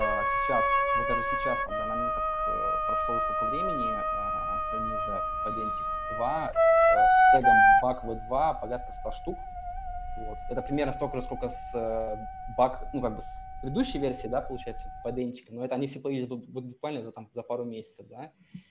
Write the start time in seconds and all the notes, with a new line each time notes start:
0.00 C#5
1.67 D#5
6.55 E5
6.95 F#5
7.43 G5
7.80 F#5